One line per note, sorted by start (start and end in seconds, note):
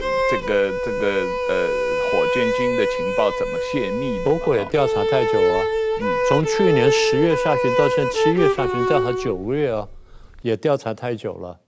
0.00 0.41 C5
0.41 4.70 B4
4.73 6.00 A4
6.00 6.43 B4
6.43 7.28 A4
7.28 8.14 B4
8.14 8.35 A4
8.36 8.57 G4
8.57 9.42 F#4